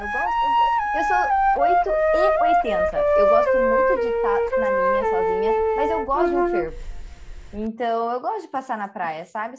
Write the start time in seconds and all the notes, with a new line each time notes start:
0.00 G#5
0.26 A#5
0.78 G#5
1.30 G5
1.58 F5
1.85 D#5
2.36 F5
2.64 D#5
2.94 D5
3.46 C5
3.96 A#4
4.51 C5
5.01 A4
6.14 F4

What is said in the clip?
Eu gosto. Eu, eu sou 8 e 80. Eu gosto muito de estar tá na minha sozinha, mas eu gosto de um fervo. Então, eu gosto de passar na praia, sabe?